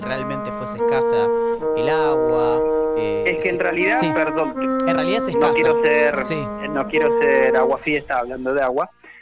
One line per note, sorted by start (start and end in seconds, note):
0.00 0.77 G#3
0.77 1.56 A#3
1.60 3.77 D#3
3.78 4.54 D#4
4.54 5.31 C4
5.31 6.10 A#3
6.11 6.90 G#3
6.93 7.72 A#3